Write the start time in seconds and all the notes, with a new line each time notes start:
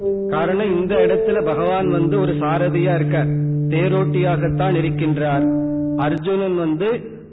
0.00 G3
0.91 A3
1.78 D3
5.32 D4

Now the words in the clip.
காரணம் இந்த இடத்துல பகவான் வந்து ஒரு சாரதியா இருக்கார். தேரோட்டியாகத்தான் இருக்கின்றார். அர்ஜுனன் வந்து